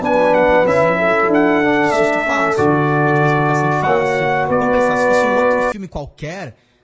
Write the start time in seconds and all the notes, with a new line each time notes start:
0.00 B3 D4 B4 G#5
0.34 F#5
0.65 C#4 E4 E5
0.98 A4
1.28 D4 F#5
1.63 D4
1.91 A3 E5
2.25 C#4
2.57 D3 F#4 D5
3.82 A#3 C#5 F#5
4.47 B3 B4 D5